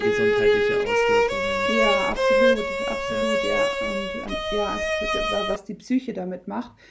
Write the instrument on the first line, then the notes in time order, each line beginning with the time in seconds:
violin
0.00 G#4
0.85 A#4
1.28 C#5
2.15 C5
2.55 C#5
4.28 D#5